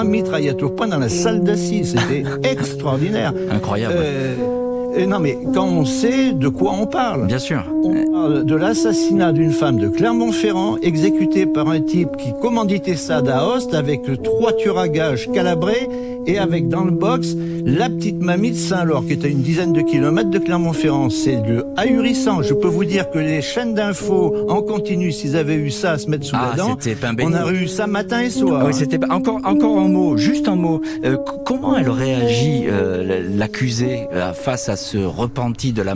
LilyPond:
\new Staff \with { instrumentName = "tuba" } { \time 4/4 \tempo 4 = 55 fis4 f4 cis4 fis4 | b4 c'4 cis'4 dis'4 | e'2 dis'4 cis'4 | b4 a4 b4 e4~ |
e2 e'4 dis'8 cis'8 | c'8 gis8 cis'4 gis2 | cis4 fis4 c'4 d'4 | dis'8 cis'8 c'8 ais8 gis4 cis'4 | }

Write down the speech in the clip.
mitraillette au point dans la salle d'assises. C'était extraordinaire. Incroyable. Euh, euh, non, mais quand on sait de quoi on parle. Bien sûr. On parle de l'assassinat d'une femme de Clermont-Ferrand, exécutée par un type qui commanditait ça d'Aoste avec trois tueurs à gages calabrés et avec dans le box la petite mamie de Saint-Laure qui est à une dizaine de kilomètres de Clermont-Ferrand. C'est le ahurissant. Je peux vous dire que les chaînes d'infos en continu, s'ils avaient eu ça à se mettre sous la ah, dent, on a eu ça matin et soir. Oui, c'était encore encore un mot, juste un mot. Euh, comment elle réagit euh, l'accusée euh, face à ce repenti de la